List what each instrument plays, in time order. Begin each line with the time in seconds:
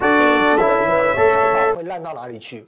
0.00 tuba D4, trombone F#4, horn A4, trumpet D5
0.57 tuba C#4, trombone E4, trumpet E5
0.88 horn B4
1.13 tuba A3, trombone A4, horn C#5